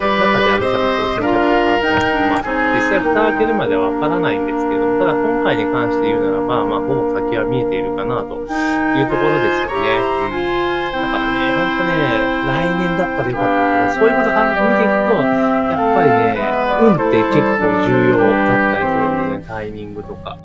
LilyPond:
<<
  \new Staff \with { instrumentName = "flute" } { \time 4/4 \tempo 4 = 99 d''4 dis''4 f''4 g''4 | gis''4 g''4 f''2~ | f''1~ | f''2 g''4 gis''4 |
ais''4 gis''4 g''2~ | g''2 f''4 e''4 | d''4 e''4 f''4 e''8 d''8 | c''4 d''8 c''8 b'4 c''4 | }
  \new Staff \with { instrumentName = "oboe" } { \time 4/4 b'4 c''4 ais'2 | gis'4 ais'2.~ | ais'1~ | ais'2. c''4 |
cis''8 c''2.~ c''8~ | c''2 g'2~ | g'2 a'4 b'4 | a'2 g'2 | }
  \new Staff \with { instrumentName = "clarinet" } { \time 4/4 g'2 f'4 dis'8 d'8 | dis'2 d'2~ | d'1~ | d'2 dis'4 f'4 |
g'4 f'4 e'2~ | e'2 d'4 c'4 | g4 c'2 b4 | e'4 d'2 c'4 | }
  \new Staff \with { instrumentName = "bassoon" } { \time 4/4 g4 c'4 d'4 dis'4 | c'4 ais8 gis8 ais2~ | ais1~ | ais2 dis'2 |
e'4 f'4 c'2~ | c'2 b4 c'4 | b4 c'4 a4 gis4 | a8 g8 fis4 g4 e4 | }
>>